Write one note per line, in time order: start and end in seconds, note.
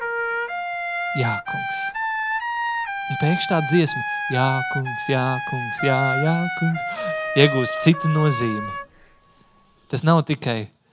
0.00 0.48 A#4
0.48 1.44 F5
1.45 1.93 G5
1.94 2.40 A5
2.40 2.85 A#5
2.85 3.81 G5
3.86 4.33 G#5
4.33 4.81 F#5
4.84 5.78 G#5
5.78 6.24 F5
6.24 6.72 F#5
6.74 6.96 F5
6.96 7.92 D#5
7.92 8.88 C#5